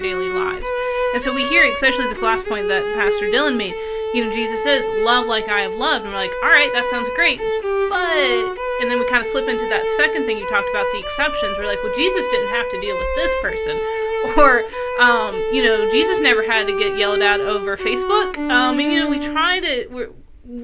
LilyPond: \new Staff \with { instrumentName = "violin" } { \time 4/4 \tempo 4 = 98 fis'4 b'4 cis''4 b'8 fis'8 | gis'2 a'2~ | a'2 b'2 | a'8 g'8 fis'4 b'4 a'4~ |
a'4 b'4 d''4 b'4~ | b'4 c''4 a'2 | b'4 a'2 g'4~ | g'4 fis'4 d'2 | }